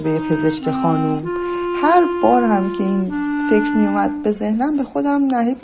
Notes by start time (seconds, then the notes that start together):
0.00 D#4
0.59 C4
1.22 F4
3.06 D4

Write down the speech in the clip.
به پزشک خانوم. هر بار هم که این فکر میومد به ذهنم به خودم نهیب